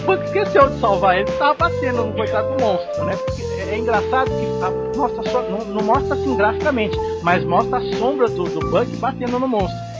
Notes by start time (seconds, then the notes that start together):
0.00 D5
0.80 C5
1.58 B4
2.11 C5
2.86 D5
3.11 C5
3.39 A#4
3.62 A4
5.66 G4
6.72 A4
7.25 G4